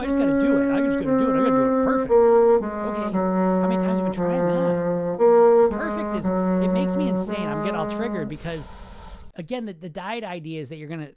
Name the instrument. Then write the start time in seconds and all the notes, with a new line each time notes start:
bassoon
0.00 C#4
1.03 C4
2.08 A#3
2.60 G#3
3.11 F#3
4.15 F3
5.18 A#3
5.69 G#3
6.22 F#3
7.26 G#3